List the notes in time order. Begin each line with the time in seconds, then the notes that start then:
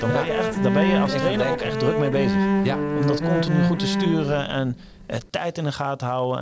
0.00 B3
0.27 A3
0.55 G3
1.06 C4
1.35 B3
1.58 A3
2.14 G3
2.67 D3
3.20 E3
3.46 F3
3.76 G3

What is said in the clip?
Dan Ja. ben je echt, daar ben je als Even trainer ook echt druk mee bezig. Ja, Om dat continu goed te sturen en eh, tijd in de gaten houden.